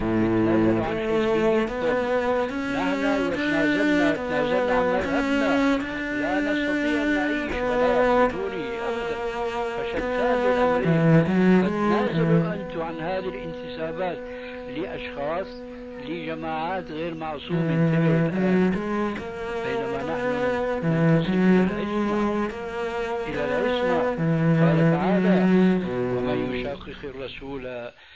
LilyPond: \new Staff \with { instrumentName = "cello" } { \time 4/4 \tempo 4 = 72 a,4 a4 b4 cis'4 | d'4 b4 cis'4 d'4~ | d'4 b4 ais2 | b4 e8 fis8 gis8 e8 b4~ |
b1~ | b4 e4 fis8 gis8 ais4 | b4 e8 fis8 gis4 ais4 | b4 e4 fis4 b,4 | }